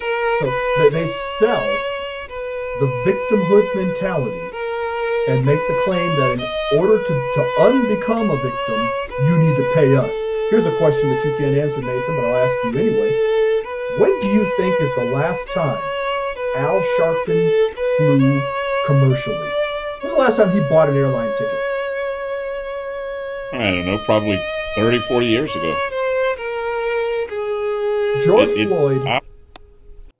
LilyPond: \new Staff \with { instrumentName = "violin" } { \time 4/4 \tempo 4 = 66 ais'8 b'8 cis''4. b'4.~ | b'4 ais'4 b'8 cis''8 dis''8 b'8~ | b'4 cis''4 b'4 a'4~ | a'4 b'4 a'4 b'4~ |
b'4 cis''4 b'4 a'8 b'8 | cis''4 d''4 cis''2~ | cis''2 dis''2 | cis''8 c''8 ais'4 gis'2 | }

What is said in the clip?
So they, they sell the victimhood mentality and make the claim that in order to, to unbecome a victim, you need to pay us. Here's a question that you can't answer, Nathan, but I'll ask you anyway. When do you think is the last time Al Sharpton flew commercially? When was the last time he bought an airline ticket? I don't know, probably 30, 40 years ago. George It- it- Floyd. I-